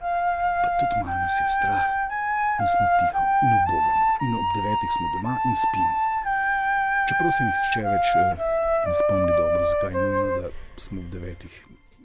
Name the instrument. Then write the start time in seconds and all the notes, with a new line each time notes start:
flute
0.00 F5
1.06 G5
2.09 G#5
2.58 F5
3.13 G5
3.65 A5
4.18 A#5
5.23 A5
6.24 G5
7.82 F5
8.37 E5
8.85 D5
9.92 C5